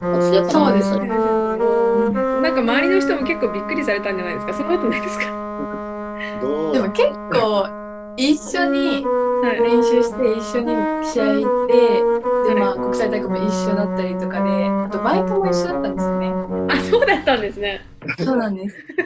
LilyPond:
\new Staff \with { instrumentName = "bassoon" } { \time 4/4 \tempo 4 = 113 f4 g4 a4 ais4 | c'4 cis'4 gis2~ | gis1~ | gis1 |
cis'4 b4 ais4 gis4 | dis'4 cis'8 b8 ais4 b4 | b,4 fis2 g4 | gis8 fis8 f8 cis8 fis4 fis,4 | }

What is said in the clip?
あ付き合ったのそうですね、うん、なんか周りの人も結構びっくりされたんじゃないですか？そんなことないですか？どうでも結構一緒に練習して一緒に試合行って、で、はい、まあ、国際大会も一緒だったりとかで、あとバイトも一緒だったんですよね。あ、そうだったんですね。そうなんです。